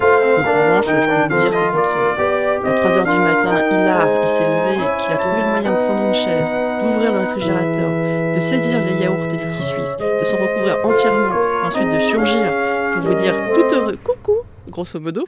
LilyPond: <<
  \new Staff \with { instrumentName = "trumpet" } { \time 4/4 \tempo 4 = 138 f''2 g''4 f''8 dis''8 | d''2 dis''4 f''4 | g''4 gis''2. | a''4 fis''2.~ |
fis''4 e''2.~ | e''2. dis''4~ | dis''4 f''4 cis''4 dis''4 | f''2 dis''2 | }
  \new Staff \with { instrumentName = "horn" } { \time 4/4 c''4 ais'2 a'4 | ais'4 d''4 c''4 ais'4~ | ais'4 c''2 cis''4~ | cis''4 b'2.~ |
b'1~ | b'2 cis''4 c''4~ | c''2 ais'4 gis'4~ | gis'2 ais'4 c''4 | }
  \new Staff \with { instrumentName = "trombone" } { \time 4/4 f'8 c'8 d'4 dis'8 d'8 c'8 f'8~ | f'4 g'2 f'4 | dis'2. e'4~ | e'4 dis'2.~ |
dis'4 gis'2.~ | gis'1~ | gis'4 f'2 dis'4 | cis'2. c'4 | }
  \new Staff \with { instrumentName = "tuba" } { \time 4/4 a4 ais4 dis4 f4 | ais4 b4 c'4 d'4 | dis'4 gis2 cis'4 | fis4 b2.~ |
b4 e2.~ | e2 cis4 gis4~ | gis4 a4 ais4 c'4 | cis'2 g4 a4 | }
>>